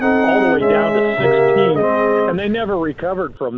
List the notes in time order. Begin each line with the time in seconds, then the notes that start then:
0.00 C4 D#4 A4 F#5
0.30 G#4
0.58 G#3 C#4 E5
1.17 C#3 A#3 G4
1.74 G#3 C4 G#4 D#5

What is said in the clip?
all the way down to 16th, and they never recovered from